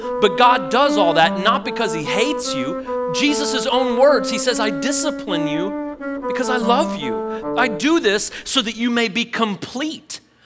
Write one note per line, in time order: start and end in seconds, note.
0.00 0.40 B3
0.40 0.81 C4
0.83 1.22 D4
1.22 1.62 G3
1.62 2.03 A3
2.03 2.43 B3
2.43 2.83 C4
2.84 3.25 B3
3.25 3.66 A3
3.68 4.05 B3
4.05 4.45 C4
4.45 5.26 C#4
5.26 5.97 D4
5.99 6.20 C#4
6.21 6.41 B3
6.41 6.60 A3
6.60 6.99 G3
6.99 7.40 A3
7.41 7.81 D3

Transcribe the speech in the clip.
But God does all that not because He hates you. Jesus' own words, He says, I discipline you because I love you. I do this so that you may be complete.